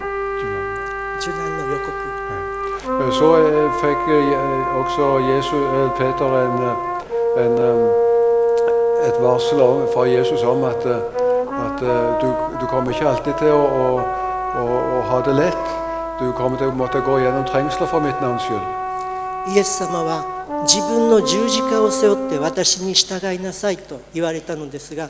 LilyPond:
\new Staff \with { instrumentName = "trombone" } { \time 4/4 \tempo 4 = 85 g'1 | c'4 f'2.~ | f'2 ais2~ | ais2.~ ais8. b16~ |
b16 cis'8 dis'4 e'8 dis'8 e'4 fis'16~ | fis'8. e'2. fis'16~ | fis'1~ | fis'4 d'4 c'2 | }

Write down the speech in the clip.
受難の予告 Eh, Så eh, fikk eh, også Jesus, eh, Peter en, eh, en, eh, et varsel om, fra Jesus om at, eh, at eh, du, du kommer ikke alltid til å, og, og ha det lett. Du kommer til イエス様は自分の十字架を背負って私に従いなさいと言われたのですが、